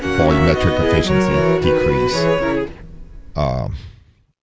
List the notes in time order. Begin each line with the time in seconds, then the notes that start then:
0.00 A#3 C#4 F#4 F#5
0.29 E5
0.54 B3 D#4 D#5
0.79 E4 G#4
1.03 F#3 F#4 A#4 C#5
1.34 E3
1.60 D#3 B4
1.88 B2
2.11 E3 G#4 C#5
2.38 C#3 E4 A#4
2.54 G#4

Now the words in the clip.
volumetric efficiency decrease. Um,